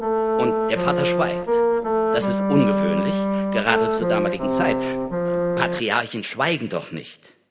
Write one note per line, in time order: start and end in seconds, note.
0.00 0.72 A3
0.75 1.45 F3
1.45 1.81 A#3
1.83 2.19 A3
2.19 3.64 G3
3.65 4.00 A3
4.00 4.36 F3
4.37 5.09 C3
5.10 5.80 F3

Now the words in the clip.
Und der Vater schweigt. Das ist ungewöhnlich, gerade zur damaligen Zeit. Patriarchen schweigen doch nicht.